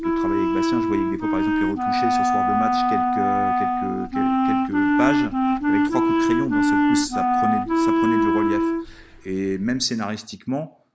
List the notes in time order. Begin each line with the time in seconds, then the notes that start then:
0.00 E4
1.18 D#4
1.74 B3
4.10 C4
4.70 D4
5.29 C4
5.60 D4
5.89 E4
6.47 D4
7.09 B3
7.66 E4